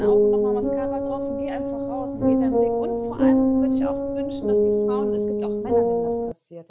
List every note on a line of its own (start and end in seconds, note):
0.00 0.61 G#3
0.61 2.19 C#4
2.21 2.51 C4
2.51 3.15 A#3
3.18 3.80 C4
3.80 4.42 C#4
4.42 5.68 G#3
5.68 6.32 A#3